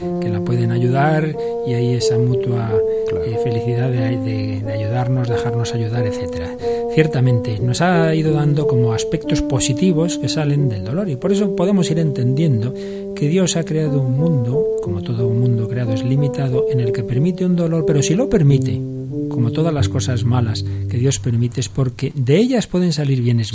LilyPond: \new Staff \with { instrumentName = "tuba" } { \time 4/4 \tempo 4 = 91 f2 ais4 a8 g8 | a4 ais4 c'4 cis'4 | ais4 b4 ais4 b8 fis8 | g8 e8 a4 d'2 |
fis4 g2.~ | g4 c'8 b8 a8 f8 g4 | c'8 b8 a8 g8 fis4 g4 | c4 d4 g,2 | }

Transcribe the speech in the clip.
que la pueden ayudar y ahí esa mutua Claro. eh, felicidad de, de- de ayudarnos, dejarnos ayudar, etcétera. Ciertamente nos ha ido dando como aspectos positivos que salen del dolor y por eso podemos ir entendiendo que Dios ha creado un mundo, como todo mundo creado es limitado, en el que permite un dolor, pero si lo permite como todas las cosas malas que Dios permite, es porque de ellas pueden salir bienes